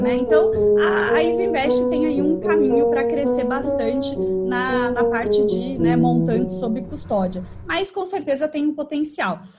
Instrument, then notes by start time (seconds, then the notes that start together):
tuba
0.00 B3
0.27 A3
0.54 G#3
1.07 A#3
1.63 B3
2.15 F#3
2.42 G#3
2.69 A#3
3.22 B3
3.63 C#4
4.15 F#3
4.69 B3
4.96 A#3
5.23 G#3
5.49 F#3
5.78 E3
6.32 F#3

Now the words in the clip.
né? Então, a, a Isinvest tem aí um caminho para crescer bastante na, na parte de né, montantes sob custódia, mas com certeza tem um potencial.